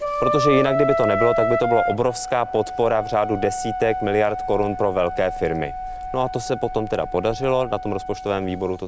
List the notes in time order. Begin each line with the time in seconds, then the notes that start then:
0.00 D5
0.64 E5
1.61 F5
1.94 F#5